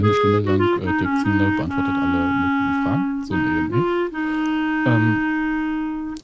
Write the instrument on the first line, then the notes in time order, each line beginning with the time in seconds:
clarinet
0.01 G#4
0.43 F#4
0.58 F4
0.83 D#4
1.03 C#4
1.23 D#4
1.67 C#4
3.28 D#4
3.69 F4
4.11 D#4